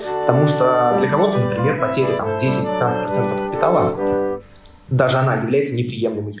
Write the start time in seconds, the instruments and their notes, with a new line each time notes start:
0.00 bassoon D3, trombone D4, saxophone F#4, clarinet D5
0.87 bassoon G3, saxophone G4
1.12 saxophone A4
1.30 trombone G4, saxophone B4
1.56 trombone F4
1.77 bassoon C4, trombone E4, clarinet E5
1.98 bassoon B3, saxophone G#4, clarinet D5
2.19 bassoon A3, saxophone A4, clarinet C5
2.45 bassoon G3
2.62 bassoon F#3, trombone D4, clarinet D5
2.84 clarinet C5
3.07 bassoon G3, saxophone G4, clarinet B4
3.51 bassoon D3, clarinet A4
3.72 trombone C4, saxophone F#4
3.95 bassoon G2, trombone B3, saxophone D4, clarinet G4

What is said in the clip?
Потому что для кого-то, например, потеря там 10-15% от капитала даже она является неприемлемой.